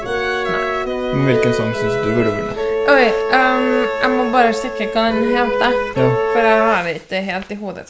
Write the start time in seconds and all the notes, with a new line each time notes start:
0.00 A#3 F#4 C#5 F#5
0.44 E5
0.84 B3 B4 D#5
1.29 A3
1.70 G#3 E4 E5
2.54 A3 A4 C#5
5.08 G#3 B4
5.94 A3 A4 C#5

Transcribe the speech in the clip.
Nei. Men hvilken sang syns du burde vunnet? Oi, um, jeg må bare sjekke hva den heter. Ja. For jeg har det ikke helt i hodet.